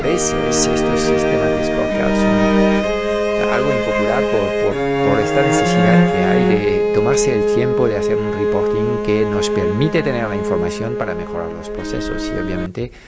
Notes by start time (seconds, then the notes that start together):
0.00 D#3 A#3 G4 D#5
1.89 G3 D#4 A#4
2.81 G#3 G#4 C5
4.71 C#3 C#5 F5
5.20 D#3
5.63 F3
6.11 F#3
6.57 G#3 C5 D#5
11.77 D#4